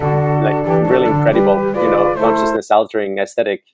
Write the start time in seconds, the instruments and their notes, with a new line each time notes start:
0.00 double bass D3, horn D4, saxophone F#4, flute A4
0.64 double bass E3, saxophone G4
0.85 double bass F#3, saxophone A4
1.08 double bass D3
1.30 double bass G3, saxophone G4, flute B4
1.53 horn G4
1.72 double bass G#3, horn F4, saxophone B4, flute D5
2.15 double bass A3, horn E4, saxophone A4, flute C5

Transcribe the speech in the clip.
like really incredible, you know, consciousness altering aesthetic.